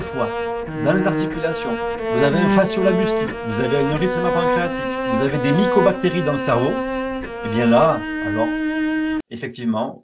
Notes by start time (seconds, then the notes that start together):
0.00 A#3
0.66 D#3
1.33 A#3
1.98 A3
2.31 G3
2.62 A3
3.31 A#3
3.97 B3
4.62 C4
5.29 B3
5.91 C4
7.24 A#3
7.89 D#4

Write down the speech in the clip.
foie, dans les articulations, vous avez un fasciolabusci, vous avez un erythréma pancréatique, vous avez des mycobactéries dans le cerveau, eh bien là, alors, effectivement,